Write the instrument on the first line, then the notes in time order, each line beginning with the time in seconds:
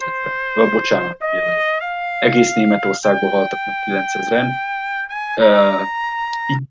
trumpet
0.00 C5
1.21 D#5
1.80 F5
3.02 G5
5.09 G#5
5.40 A#5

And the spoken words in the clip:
ezeren. Oh, bocsánat, ugye vagyok. Egész Németországban haltak meg 9 ezeren. Itt